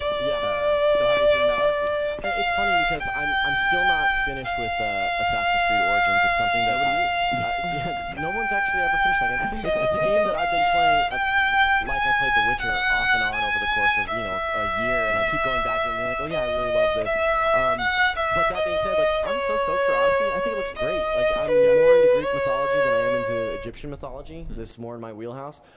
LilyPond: \new Staff \with { instrumentName = "violin" } { \time 4/4 \tempo 4 = 81 d''2. f''4 | g''2 f''2~ | f''2. g''4~ | g''4 dis''4 f''4 g''4 |
gis''4 fis''4 gis''4 e''4~ | e''2 dis''4 e''4 | fis''8 e''8 dis''4 cis''2 | dis''4 b'4 cis''2 | }